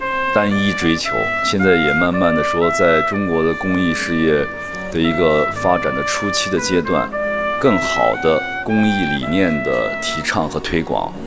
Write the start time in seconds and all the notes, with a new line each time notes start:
0.00 C5
0.50 D5
1.04 E5
1.58 F5
2.12 D5
2.61 E5
3.13 D5
5.03 E5
5.55 D5
6.56 B4
6.84 C5
7.11 D5
7.64 E5
8.13 F#5
8.68 G5
9.21 E5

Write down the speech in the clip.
单一追求，现在也慢慢的说，在中国的公益事业的一个发展的初期的阶段，更好的公益理念的提倡和推广。